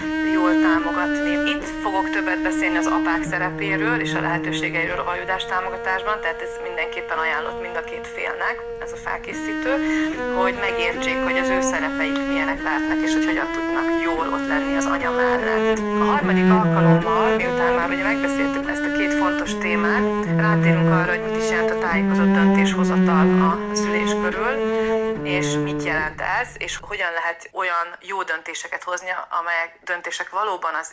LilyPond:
\new Staff \with { instrumentName = "cello" } { \time 4/4 \tempo 4 = 74 dis'4 d'4 dis'2 | dis2 ais2~ | ais2.~ ais8 dis'8~ | dis'8 b8 ais8 c'4 cis'4 dis'8~ |
dis'8 e'4 cis'4 b8 a8 gis8 | fis8 e8 a8 b8 cis'4 d'4 | gis4 e4 a4 g4 | fis4 gis4 a4 d4 | }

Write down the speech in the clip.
jól támogatni. Itt fogok többet beszélni az apák szerepéről és a lehetőségeiről a vajudás támogatásban, tehát ez mindenképpen ajánlott mind a két félnek, ez a felkészítő, hogy megértsék, hogy az ő szerepeik milyenek lehetnek, és hogy hogyan tudnak jól ott lenni az anya mellett. A harmadik alkalommal, miután már ugye megbeszéltük ezt a két fontos témát, rátérünk arra, hogy mit is jelent a tájékozott döntéshozatal a szülés körül, és mit jelent ez, és hogyan lehet olyan jó döntéseket hozni, amelyek döntések valóban az